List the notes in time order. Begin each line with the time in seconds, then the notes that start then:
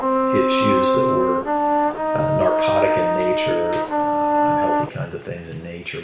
0.00 C4
1.44 D4
1.94 D#4
3.89 D4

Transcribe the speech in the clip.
issues that were uh, narcotic in nature, unhealthy kinds of things in nature.